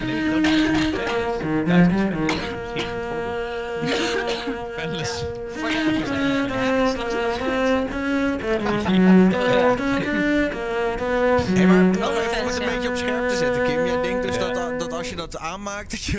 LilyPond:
\new Staff \with { instrumentName = "cello" } { \time 4/4 \tempo 4 = 127 dis'2 ais4 dis8 f8 | g8 dis8 ais2.~ | ais2.~ ais8. dis'16~ | dis'8. cis'4 c'4 ais4 c'16~ |
c'8. cis'4 a8 gis8 fis4 b16~ | b8. cis'8 d'4 ais4 b8.~ | b16 fis4 ais4 b4.~ b16~ | b1 | }